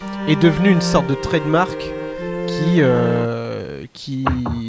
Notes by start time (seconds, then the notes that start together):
0.00 G3 G4 A#4 D5
0.55 F3
1.06 D#3 C5
2.17 F3 F4 A4
2.73 D#4